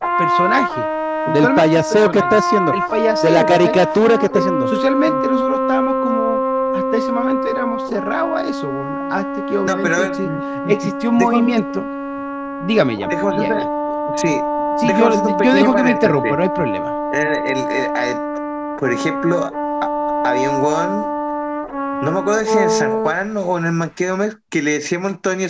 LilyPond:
\new Staff \with { instrumentName = "trombone" } { \time 4/4 \tempo 4 = 83 f'4 dis'2 f'4 | dis'4. cis'8 c'2~ | c'2. cis'4~ | cis'1~ |
cis'2 d'2~ | d'1~ | d'2 cis'4 d'4~ | d'2 cis'4 a4 | }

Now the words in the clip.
personaje. Del payaseo que está haciendo. El payaseo, De la ¿cachai? caricatura que está haciendo. Socialmente nosotros estábamos como, hasta ese momento éramos cerrados a eso, weón, hasta que No, obviamente pero a ver, exi- existió un déjame- movimiento. Dígame ya. déjame ya, ya. Sí, Sí, yo, yo dejo que me interrumpa, no hay problema. El- el- el- a- por ejemplo, a- había un weón, no me acuerdo si en San Juan o en el Manquedomes, que le decíamos Antonio